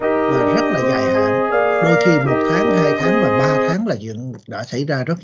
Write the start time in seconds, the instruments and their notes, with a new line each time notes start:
0.00 tuba D#4, trombone G4, horn A#4, trumpet D#5
0.38 tuba D4
0.74 tuba C4, horn C5
1.14 trombone G#4
1.49 tuba A#3, horn D5, trumpet F5
1.86 trombone A#4
2.24 tuba D#4, trombone G4, horn A#4, trumpet D#5
2.65 tuba D4
2.98 tuba C4, trombone G#4, horn C5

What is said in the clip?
và rất là dài hạn. Đôi khi một tháng hai tháng và ba tháng là chuyện đã xảy ra rất